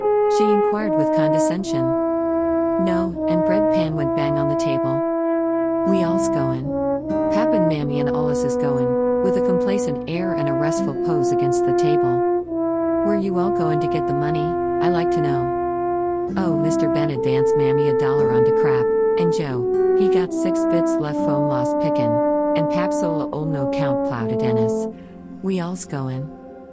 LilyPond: \new Staff \with { instrumentName = "horn" } { \time 4/4 \tempo 4 = 77 gis'4 dis'4 e'2 | dis'4 e'2.~ | e'8 cis'8 dis'4 b2~ | b4 e'4 f'2 |
e'4 f'2.~ | f'4 e'4 a'2~ | a'4 fis'4 e'4 d'4~ | d'2 cis'4 a4 | }